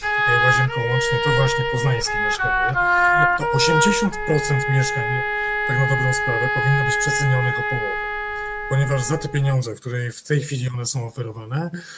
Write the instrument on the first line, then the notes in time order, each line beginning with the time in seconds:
oboe
0.02 G#4
0.68 A#4
2.05 G#4
2.38 F#4
2.73 F4
3.39 A#4
4.11 G#4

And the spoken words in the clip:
e, łazienką łącznie, to właśnie poznańskie mieszkanie, to 80% mieszkań, tak na dobrą sprawę, powinno być przecenionych o połowę ponieważ za te pieniądze, które w tej chwili one są oferowane,